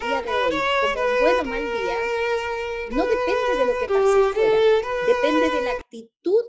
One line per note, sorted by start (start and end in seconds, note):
0.00 0.23 A#4
0.26 0.50 B4
0.50 0.95 C#5
0.95 1.44 B4
1.44 2.89 A#4
2.91 3.87 B4
3.87 4.35 G4
4.35 4.82 A4
4.82 5.79 B4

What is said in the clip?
día de hoy como un buen o mal día, no depende de lo que pase afuera, depende de la actitud